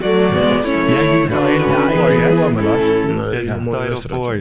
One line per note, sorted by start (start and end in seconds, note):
0.00 0.35 F#3
0.00 0.32 A3
0.00 0.63 F#4
0.00 0.65 D5
0.32 0.63 G#3
0.32 0.64 B3
0.63 1.27 A3
0.63 0.96 C#4
0.63 1.27 E4
0.63 1.28 C#5
0.98 1.30 E4
1.28 1.92 D3
1.28 1.60 D4
1.28 1.91 F#4
1.28 2.56 B4
1.60 1.92 C#4
1.91 2.58 E3
1.91 2.57 B3
1.91 2.55 G#4
2.55 3.22 A2
2.55 3.21 C#4
2.55 3.19 E4
2.55 3.23 A4